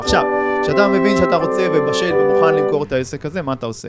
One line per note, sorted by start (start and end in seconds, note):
0.00 0.71 B3
0.00 0.69 D4
0.00 1.40 G4
0.00 0.69 D5
0.69 2.05 C4
0.69 1.40 C4
0.69 1.38 E5
1.39 2.09 F#3
1.39 2.11 A4
1.39 2.77 D5
2.05 2.78 G3
2.05 2.74 B3
2.05 2.80 G4